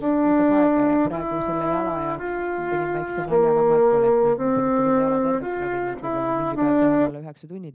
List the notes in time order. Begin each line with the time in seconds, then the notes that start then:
0.00 D4
1.12 E4
2.18 F4
3.29 A#3
4.36 C4
5.41 F4
6.02 E4
6.55 D4